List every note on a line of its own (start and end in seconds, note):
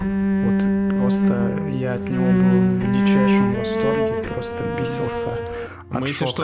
0.00 2.10 G3
2.10 2.81 F#3
2.83 3.53 G3
3.53 4.23 A3
4.26 5.67 A#3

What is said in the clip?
Вот просто я от него был в дичайшем восторге, просто бесился от Мы, если шока.